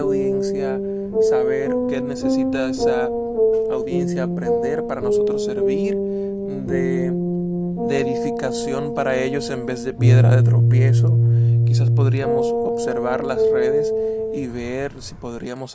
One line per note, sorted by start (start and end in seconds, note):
0.00 1.11 G3
1.12 1.65 A3
1.65 2.21 B3
2.21 2.77 C4
2.78 3.34 A#3
3.34 3.89 A3
3.89 4.43 F3
4.43 4.98 A#3
5.00 5.55 G#3
5.55 6.66 G3
6.67 7.76 F3
7.76 9.98 A#3
9.98 12.21 A#2
12.22 13.33 A#3
13.33 14.44 A3